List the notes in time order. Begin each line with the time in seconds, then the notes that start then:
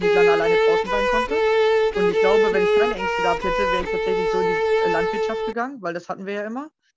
0.01 G#4
0.42 A4
0.85 B4
1.28 A4
1.93 G#4
2.13 A4
2.53 G#4
2.97 A#4
3.40 B4
3.85 A4